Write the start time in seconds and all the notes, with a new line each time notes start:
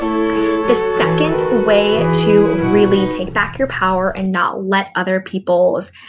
0.00 A3 E4 A4 C#5
0.35 G#3
0.65 F#3 F#4
1.00 E3
1.29 D#3 B4
1.94 E3 G#4
2.25 E4
2.60 B2 F#4
2.92 D#4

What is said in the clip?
The second way to really take back your power and not let other people's